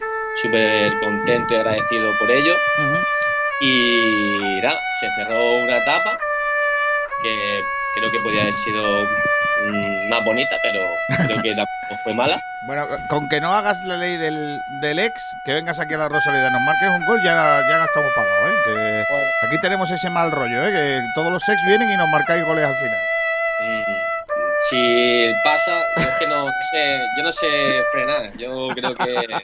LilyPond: \new Staff \with { instrumentName = "trumpet" } { \time 4/4 \tempo 4 = 68 a'2 d''2 | cis''4 fis''4 e''4 d''4 | cis''2 d''4 e''4~ | e''4 fis''2.~ |
fis''2~ fis''16 g''4 fis''8 e''16~ | e''16 d''4 e''4 fis''4.~ fis''16~ | fis''16 g''4 e''2~ e''16 d''8 | e''2 fis''4 d''4 | }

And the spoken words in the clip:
súper contento y agradecido por ello. Y nada, se cerró una etapa que creo que podía haber sido mm, más bonita, pero creo que tampoco fue mala. Bueno, con que no hagas la ley del, del ex, que vengas aquí a la Rosaleda y nos marques un gol, ya, ya estamos pagados, ¿eh? Que aquí tenemos ese mal rollo, ¿eh? Que todos los ex vienen y nos marcáis goles al final. Mm, si pasa, yo es que no, no sé, yo no sé frenar. Yo creo que